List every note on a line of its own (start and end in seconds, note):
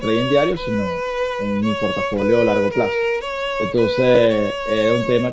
0.00 0.53 C#5
0.56 1.62 B4
1.62 2.15 C#5
2.17 2.70 B4
2.70 3.21 A#4
3.21 3.74 C#5
3.77 4.29 B4
4.29 5.31 C#5